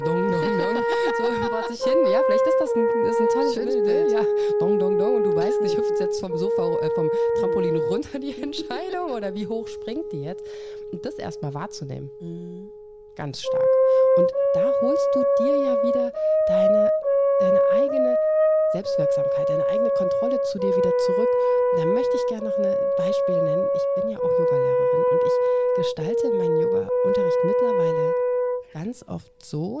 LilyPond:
\new Staff \with { instrumentName = "horn" } { \time 4/4 \tempo 4 = 67 ais'2 c''4 ais'4 | gis'2. ais'4~ | ais'4 gis'2.~ | gis'2. c''4 |
cis''2 dis''4 cis''4 | dis''4 cis''2 b'4~ | b'4 cis''2 b'4~ | b'4 ais'4 b'2 | }